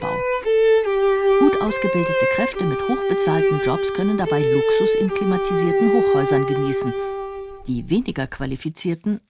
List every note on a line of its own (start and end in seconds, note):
0.00 0.42 B4
0.44 0.84 A4
0.84 1.68 G4
1.68 2.52 C5
2.54 4.23 G4
4.25 5.08 A4
5.08 7.62 G4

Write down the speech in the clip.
Bau. Gut ausgebildete Kräfte mit hochbezahlten Jobs können dabei Luxus in klimatisierten Hochhäusern genießen. Die weniger qualifizierten